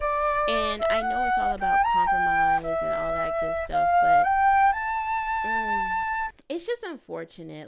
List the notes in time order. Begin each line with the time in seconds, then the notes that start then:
0.00 D5
0.79 E5
1.01 F#5
1.60 G5
1.83 A#5
2.06 G5
2.62 E5
3.72 F5
4.23 G5
4.72 A5